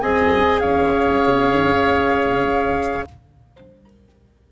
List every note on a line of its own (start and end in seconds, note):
0.00 0.61 C4
0.00 3.06 G#4
0.00 0.61 D#5
0.00 0.59 G#5
0.59 3.06 C#4
0.59 3.05 C#5
0.59 3.04 F5